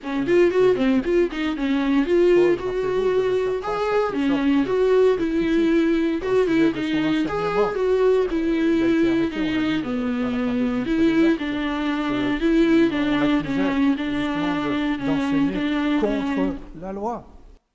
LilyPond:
\new Staff \with { instrumentName = "viola" } { \time 4/4 \tempo 4 = 116 cis'8 f'8 fis'8 c'8 f'8 dis'8 cis'4 | f'4 fis'2 gis'4 | cis'4 fis'4 e'2 | fis'8 e'8 dis'4 gis'4 fis'4 |
e'2 dis'4 b4~ | b4 e'4 d'2 | e'4 d'4 cis'4 d'4~ | d'4 cis'4 d'4 cis'4 | }